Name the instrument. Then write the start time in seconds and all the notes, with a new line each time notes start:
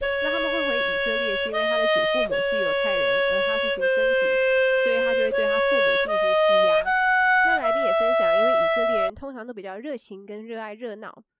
clarinet
0.01 C#5
1.52 D#5
2.30 C#5
3.79 C5
5.31 C#5
6.07 D#5
6.84 F#5
7.62 E5